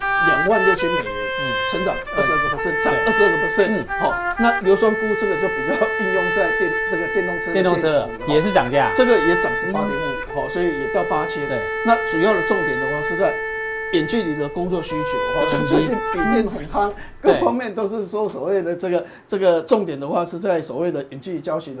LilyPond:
\new Staff \with { instrumentName = "oboe" } { \time 4/4 \tempo 4 = 117 g'4 a'8 b'8 c''2 | d''4 a'2~ a'8 g'8 | f'8 g'8 a'2.~ | a'1 |
b'4 a'2 b'4 | a'1~ | a'1~ | a'4 b'2 a'8 g'8 | }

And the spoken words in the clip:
两万六千美元，嗯，成长二十二个 percent，涨二十二个 percent，嗯，好。那硫酸钴这个就比较应用在电这个电动车的电池，也是涨价，这个也涨十八点五哈，所以也到八千。对。那主要的重点的话是在。远距离的工作需求哈，最近笔电很夯，各方面都是说所谓的这个这个重点的话是在所谓的远距离教学的。